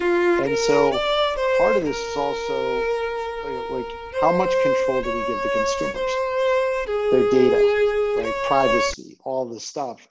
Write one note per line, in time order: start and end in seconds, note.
0.00 0.44 F4
0.46 0.91 A#4
0.91 1.36 D5
1.36 1.81 C5
1.85 4.12 A#4
4.12 5.03 C5
5.03 5.94 C#5
5.94 6.86 C5
6.86 8.23 G#4
8.23 8.92 C#5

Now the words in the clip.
And so part of this is also like how much control do we give the consumers? Their data right? Privacy all this stuff.